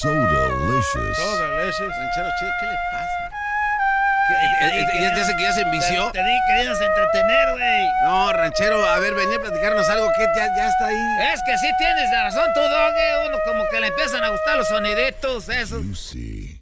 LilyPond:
\new Staff \with { instrumentName = "flute" } { \time 4/4 \tempo 4 = 127 dis''4 cis''4 dis''2 | f''2. gis''4 | g''2 f''2~ | f''4 fis''4 dis''4 e''4 |
fis''4. e''8 dis''4 cis''4 | dis''4 e''4 fis''4 gis''4 | fis''2 e''2 | dis''4 cis''4 dis''2 | }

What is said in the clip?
So delicious. So delicious. Ranchero chido, ¿qué le pasa? ¿Qué, Te di- eh, te eh, que ¿Ya se ya se envició? Te, te di que ibas a entretener, güey. No, ranchero, a ver, venía a platicarnos algo que ya, ya está ahí. Es que sí tienes la razón, tú, Doge. Uno como que le empiezan a gustar los soniditos, esos. Juicy.